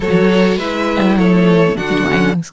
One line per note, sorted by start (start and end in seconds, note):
0.00 0.56 F#3
0.00 0.60 F#4
0.00 0.57 A4
0.00 0.58 C#5
0.56 1.15 G#3
0.56 1.76 E4
0.56 1.16 B4
0.56 1.17 E5
1.17 1.76 A3
1.17 1.76 A4
1.17 1.77 C#5
1.76 2.34 D3
1.76 2.05 D4
1.76 2.34 F#4
1.76 2.34 F#5
2.09 2.34 C#4